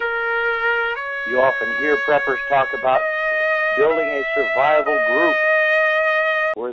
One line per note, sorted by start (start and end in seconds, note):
0.00 0.95 A#4
0.95 2.89 C#5
2.92 3.88 D#5
3.89 4.85 E5
4.85 6.54 D#5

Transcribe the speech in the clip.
You often hear preppers talk about building a survival group where